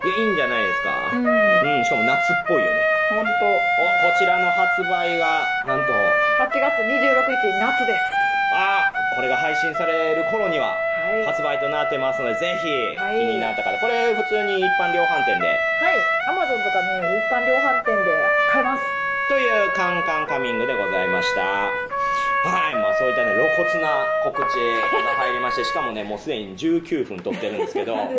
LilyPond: \new Staff \with { instrumentName = "trumpet" } { \time 4/4 \tempo 4 = 74 cis''4. dis''8 f''4 dis''4 | f''2 fis''4 d''4 | e''4 fis''4 g''4 fis''4 | e''1 |
fis''2 g''4 e''4 | fis''4 e''4 d''4 cis''4~ | cis''4 b'2 cis''4 | dis''2 cis''2 | }